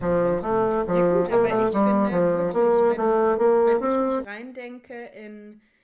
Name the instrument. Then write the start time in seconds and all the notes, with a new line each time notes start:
bassoon
0.01 F3
0.42 A3
0.87 F3
1.29 A#3
1.48 A3
1.73 G3
2.10 F3
2.53 A#3
2.96 A3
3.37 A#3
3.80 C4